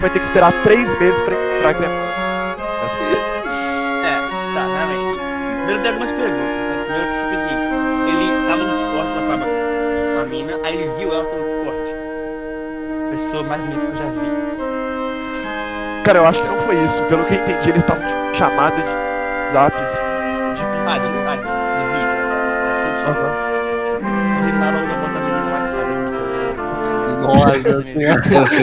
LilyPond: <<
  \new Staff \with { instrumentName = "trumpet" } { \time 4/4 \tempo 4 = 70 cis''4. dis''8 f''4 dis''4 | f''4 ais''4 gis''2 | g''2 f''2 | g''1~ |
g''2 gis''4 f''4~ | f''4 g''4 f''4 dis''4 | d''4 f''4 dis''4 d''4 | c''8 ais'8 a'4 g'4 f'4 | }
  \new Staff \with { instrumentName = "oboe" } { \time 4/4 gis'4 ais'8 c''8 cis''4 c''4 | cis''2~ cis''8 b'8 ais'4~ | ais'4 c''2 ais'4~ | ais'1~ |
ais'4 c''2 ais'4 | gis'4 g'2.~ | g'4 f'2. | g'4. f'4 e'8 d'4 | }
  \new Staff \with { instrumentName = "cello" } { \time 4/4 f'4. fis'8 gis'2~ | gis'4 fis'4 f'2 | dis'2. d'4 | dis'1~ |
dis'2. d'4~ | d'2. c'4 | b4 c'2 ais4 | g4 c'4. ais8 a4 | }
  \new Staff \with { instrumentName = "bassoon" } { \time 4/4 cis'8 c'8 ais4 f8 fis8 gis4 | cis'4 fis4 cis'4 d'4 | dis'4 c'4 gis4 ais4 | dis2. dis'4 |
d'16 dis'16 d'8 c'4 gis4 ais4~ | ais4 b2 c'4 | g4 a2 ais4 | e4 f4 c4 d4 | }
>>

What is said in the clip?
vai ter que esperar três meses para encontrar a cremosa. Essa. É, tá, realmente. Primeiro tem algumas perguntas, né? Primeiro que, tipo assim, ele tava no Discord lá com a, uma mina, aí ele viu ela pelo Discord. Pessoa mais bonita que eu já vi. Cara, eu acho que não foi isso. Pelo que eu entendi, eles estavam de chamada de zap, assim, ou de vídeo, Ah, de, ah, de, de vídeo, ah, tá. Faz sentido. Aham. Imagina lá logo a voz da menina lá, caramba, essa voz, a voz da minha vida. Nossa. Você